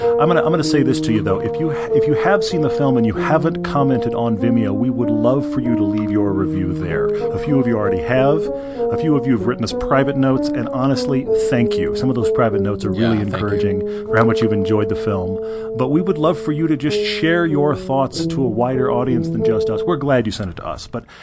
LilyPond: \new Staff \with { instrumentName = "tuba" } { \time 4/4 \tempo 4 = 96 ais4 dis4 ais4 a4 | ais4 f4 ais4 c'4 | d'4 dis'4 dis4 gis8 ais8 | b8 ais8 gis8 cis'8 ais4 fis8 b8 |
cis'8 d'8 cis'8 b8 a8 gis4 a8 | g8 fis4 gis4 a4.~ | a2. gis4 | fis4 e8 fis8 gis8 e8 a4 | }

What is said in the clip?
I'm gonna I'm gonna say this to you though: if you if you have seen the film and you haven't commented on Vimeo, we would love for you to leave your review there. A few of you already have. A few of you have written us private notes, and honestly, thank you. Some of those private notes are really you. encouraging for how much you've enjoyed the film. But we would love for you to just share your thoughts to a wider audience than just us. We're glad you sent it to us. But